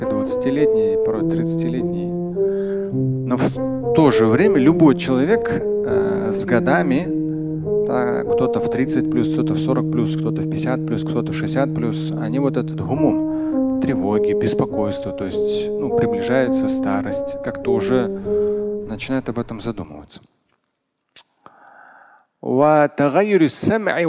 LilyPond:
\new Staff \with { instrumentName = "tuba" } { \time 4/4 \tempo 4 = 102 c'8 b8 a4 e4 f4 | g4 c4 c'8 ais8 a8 g8 | f4 ais8 gis8 g4 f4 | dis4 gis4 ais4 dis4~ |
dis1~ | dis2 dis'4 c'4 | gis4 cis'4 gis4 ais4 | c'4 cis'4 g4 gis4 | }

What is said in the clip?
и двадцатилетний, порой 30-летний. Но в то же время любой человек э, с годами, да, кто-то в 30 плюс, кто-то в 40 плюс, кто-то в 50 плюс, кто-то в 60 плюс, они вот этот гумум, тревоги, беспокойство, то есть ну, приближается старость, как-то уже начинает об этом задумываться.